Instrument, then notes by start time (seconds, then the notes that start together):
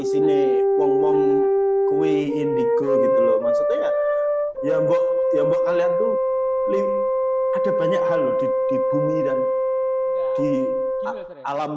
horn
0.00 G4
2.27 A#4
2.84 C5
3.41 D5
4.55 C5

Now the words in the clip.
isine wong-wong kui indigo gitu loh maksudnya ya ya mbok ya mbok kalian tuh li, ada banyak hal loh di, di bumi dan Enggak. di Gini, alam